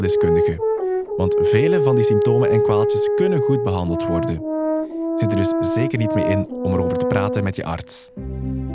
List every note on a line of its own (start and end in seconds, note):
0.00 0.53 G#4
0.58 0.78 A4
0.78 1.05 F#4
1.08 3.83 G#4
3.83 4.35 E4
4.36 4.88 D#4
4.89 5.94 E4
5.94 6.46 D#4
6.49 7.54 B3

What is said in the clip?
deskundige. Want vele van die symptomen en kwaaltjes kunnen goed behandeld worden. Zit er dus zeker niet mee in om erover te praten met je arts.